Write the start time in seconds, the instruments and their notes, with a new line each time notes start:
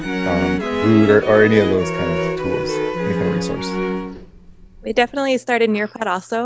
0.00 cello F#3, viola C#4, violin A#4 F#5
0.58 cello G#3, viola B3, violin G#4 E5
0.89 cello A#3, viola C#4
1.17 cello B3, viola D#4, violin F#4 D#5
1.48 viola E4, violin G#4
1.77 cello E3, viola F#4, violin A#4 C#5
2.36 cello D#3, violin B4
2.66 violin A4
2.93 cello F3, viola C#4, violin G#4
3.54 cello F#3, violin F#4 A#4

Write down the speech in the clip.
um, Kahoot or, or any of those kind of tools, any kind of resource. We definitely started Nearpod also.